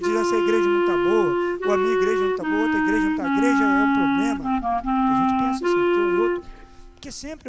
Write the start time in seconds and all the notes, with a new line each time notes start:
0.00 F4
1.59 F#4
2.40 D#4
3.20 C#4
4.40 C4
4.61 A#3
4.83 C4
5.60 F4